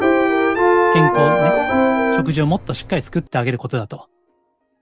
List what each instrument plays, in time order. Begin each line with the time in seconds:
0.00 tuba E4, trombone G4, horn C5, trumpet G5
0.29 horn A#4
0.54 tuba F4, trombone F4, horn A4, trumpet A5
1.12 tuba A#3, horn D5, trumpet G5
1.40 trombone E4
1.55 trombone D4
1.67 tuba C4, trombone E4, horn C5
1.96 horn A#4